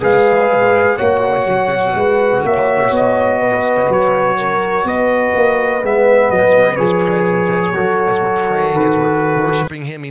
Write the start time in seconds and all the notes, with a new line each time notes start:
0.00 G#3 G#4 B4 F5
0.96 A#3 F#4 C#5 F#5
1.45 F#3
1.94 G#3 B4
2.44 A#3 C#5 E5
2.90 B3 D#5
3.40 B4
3.89 F#3 C#5
4.37 A#4
4.84 B3 B4 D#5
5.34 A#3
5.82 G#3 B3 E5
6.30 F#3 D#5
6.76 F3 G#4 C#5
7.73 F#3 F#4 A4
8.71 D#3 B4